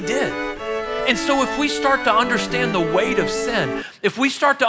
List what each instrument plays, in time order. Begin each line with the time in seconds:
0.00 cello D4, violin A4 F#5
0.06 viola F#4
0.28 viola G#4, violin B4
0.57 cello A3, viola A4, violin C#5 E5
0.84 cello B3, violin D5
1.10 cello C#4, viola E4, violin E5 A5
1.38 cello A3, viola C#4
1.66 cello D4, viola D4, violin A4 F#5
1.91 cello B3, violin B4
2.22 cello G3, violin E5
2.48 cello E3, violin G4 F#5
2.62 violin G5
2.75 cello A3, violin A4 E5
3.03 cello G3
3.31 cello A3, viola C#4
3.56 violin G4